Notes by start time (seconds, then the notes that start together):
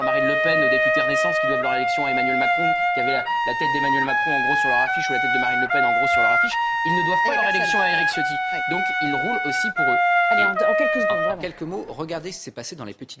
0.00 D#5
1.63 F5
3.25 A#5
4.07 G#5
4.86 F#5
5.69 F5
6.50 A#5
7.31 G#5
8.12 F#5
9.75 F5
10.55 D#5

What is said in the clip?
à Marine Le Pen, aux députés Renaissance qui doivent leur élection à Emmanuel Macron, qui avait la, tête d'Emmanuel Macron en gros sur leur affiche ou la tête de Marine Le Pen en gros sur leur affiche, ils ne doivent pas leur élection à Eric Ciotti. Donc ils roulent aussi pour eux. Allez, en, quelques secondes, en, quelques mots, regardez ce qui s'est passé dans les petites